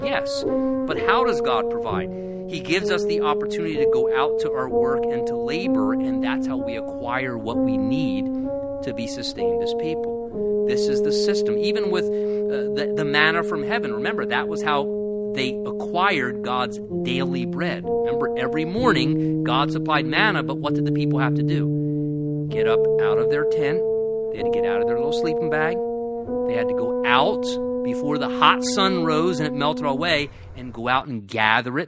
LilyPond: \new Staff \with { instrumentName = "tuba" } { \time 4/4 \tempo 4 = 64 cis'8 c'8 ais4 fis4 gis4 | a4 ais4 c'4 cis'4 | c'4 cis'4 ais4 gis4~ | gis1~ |
gis2 f4 ais4 | dis2 d2 | a2 ais2 | b1 | }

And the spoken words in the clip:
Yes. But how does God provide? He gives us the opportunity to go out to our work and to labor, and that's how we acquire what we need to be sustained as people. This is the system. Even with uh, the, the manna from heaven, remember, that was how they acquired God's daily bread. Remember, every morning God supplied manna, but what did the people have to do? Get up out of their tent. They had to get out of their little sleeping bag. They had to go out before the hot sun rose and it melted away and go out and gather it.